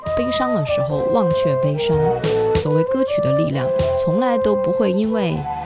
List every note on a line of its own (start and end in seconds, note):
0.02 0.67 D#5
0.67 0.89 D5
0.89 1.75 C5
1.75 2.19 A#4
2.22 2.63 A4
2.63 2.85 B4
2.85 3.07 C5
3.07 3.51 D5
3.53 5.07 C5
5.07 5.29 B4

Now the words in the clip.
悲伤的时候忘却悲伤。所谓歌曲的力量，从来都不会因为